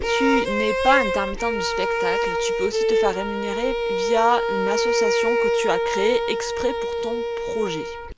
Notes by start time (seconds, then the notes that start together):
0.02 A#4
0.44 C5
1.38 A#4
2.71 A4
3.13 A#4